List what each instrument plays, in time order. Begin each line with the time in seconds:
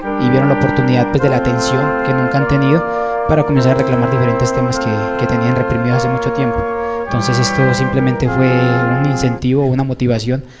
0.00 bassoon G3, clarinet D4, oboe G4, flute A#4
1.17 bassoon A3, clarinet C4, oboe F4, flute C5
2.35 bassoon A#3, clarinet A#3, flute D5
3.52 clarinet C4, oboe E4, flute C5
4.71 bassoon A3, oboe F4
5.88 bassoon A#3, clarinet A#3, flute C#5
7.04 bassoon E3, clarinet G3, oboe G4
7.65 flute C5
7.97 flute A#4
8.23 bassoon F3, clarinet C4, oboe F4, flute G#4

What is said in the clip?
y vieron la oportunidad pues de la atención que nunca han tenido para comenzar a reclamar diferentes temas que, que tenían reprimidos hace mucho tiempo. Entonces esto simplemente fue un incentivo, una motivación